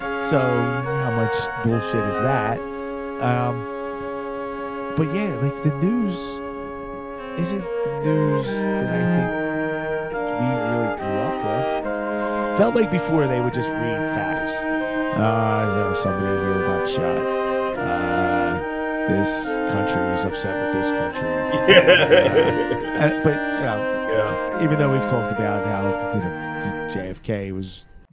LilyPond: <<
  \new Staff \with { instrumentName = "clarinet" } { \time 4/4 \tempo 4 = 71 f''4 fis''4 gis''8 fis''8 f''4~ | f''1~ | f''2 g''2 | f''4 dis''4 f''2 |
g''2 f''4 g''4 | dis''4 f''4 g''4 f''4 | g''4 a''4 ais''4 g''4~ | g''4 f''2 g''4 | }
  \new Staff \with { instrumentName = "flute" } { \time 4/4 cis''2 dis''4 cis''4~ | cis''1~ | cis''4. c''8 ais'8 gis'8 ais'4~ | ais'8 gis'8 g'4 c''4 ais'4~ |
ais'4. c''8 d''2 | c''4 ais'2 a'4 | ais'4 c''4 ais'2 | c''2 ais'2 | }
  \new Staff \with { instrumentName = "horn" } { \time 4/4 gis'4 ais'4 gis'2~ | gis'1~ | gis'4 ais'4 dis'2 | d'4 dis'2 d'4 |
dis'2 ais'8 gis'8 g'4~ | g'4 f'4 dis'4 c'4 | d'4 dis'4 f'4 dis'4~ | dis'2 d'4 ais4 | }
  \new Staff \with { instrumentName = "cello" } { \time 4/4 cis'4 ais4 c'4 cis'4~ | cis'1~ | cis'8 c'8 ais8 gis8 g8 f8 dis4 | ais4 c'8 ais8 gis4 ais4 |
dis4 dis'4 ais4 b4 | c'4 d'4 dis'2 | d'4 c'4 d'4 dis'8 d'8 | c'8 ais8 gis4 ais4 dis4 | }
>>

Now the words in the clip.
So how much bullshit is that? Um, but yeah, like the news isn't the news that I think we really grew up with. Felt like before they would just read facts. Uh, so somebody here got shot. Uh, this country's upset with this country. Uh, and- but you know, Yeah. even though we've talked about how you know JFK was,